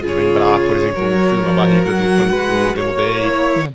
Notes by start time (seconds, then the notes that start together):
0.00 C#3 F4 G#4
0.07 C#5
0.93 F#3 F#4 A#4
1.41 F3
1.84 F#3 F#5
2.30 G#3 B4
2.76 A#3 C#5
3.22 E4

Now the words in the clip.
De lembrar, por exemplo, o frio na barriga do, fan, do Demo Day, é.